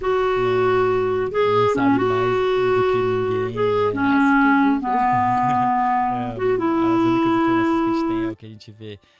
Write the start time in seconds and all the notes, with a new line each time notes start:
0.01 F#4
1.31 G#4
1.75 C#4
1.97 F#4
3.54 G#4
3.93 C#4
4.80 B3
6.36 F#4
6.58 E4